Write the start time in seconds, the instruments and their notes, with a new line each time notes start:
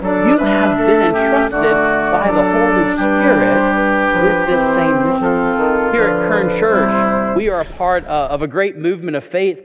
0.00 bassoon F#3, clarinet D4, oboe A4, flute D5
0.37 bassoon G3, oboe B4, flute E5
0.77 bassoon A3, oboe A4
1.13 clarinet C#4, oboe G4
1.50 bassoon D3, clarinet A3, oboe F#4, flute D5
2.22 bassoon F#3, clarinet D4, oboe A4
2.96 bassoon G3, oboe G4, flute B4
3.36 flute C5
3.74 flute B4
4.13 bassoon F3
4.44 bassoon E3, clarinet C4, flute C5
5.19 bassoon F3, oboe F4, flute A4
5.56 bassoon D#3
5.93 bassoon D3, clarinet F3, flute B4
6.67 bassoon C3, clarinet G3, oboe E4, flute C5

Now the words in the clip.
You have been entrusted by the Holy Spirit with this same mission. Here at Kern Church, we are a part uh, of a great movement of faith